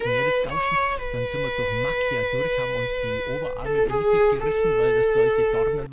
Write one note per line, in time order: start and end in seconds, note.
0.00 0.48 B4
0.50 0.98 C#5
0.98 3.65 B4
3.65 3.89 A4
3.89 4.38 G#4
4.40 5.86 A4